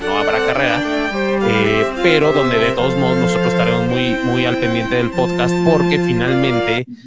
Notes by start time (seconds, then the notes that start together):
0.00 D4 A4 D5 F#5
0.28 C4
0.53 B3 D4 G5
0.83 A3
1.10 G3 G4 C5
1.40 B4 F5
1.64 C4 C5 E5
1.96 F4 F5
2.20 C3 G4 E5
2.52 A4
2.64 A#4
2.77 F3 A4 F5
3.89 C4 E4 G5
5.11 F3 F4 A5
6.24 A#3 D5 F5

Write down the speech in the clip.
no habrá carrera, eh, pero donde de todos modos nosotros estaremos muy, muy al pendiente del podcast porque finalmente